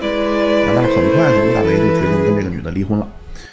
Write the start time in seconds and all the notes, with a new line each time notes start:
0.00 G#3 E4 B4 D5
0.80 A3 C5
1.21 A4
1.62 E3 B4
2.05 G#4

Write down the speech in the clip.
啊，但是很快呢，乌大维就决定跟这个女的离婚了。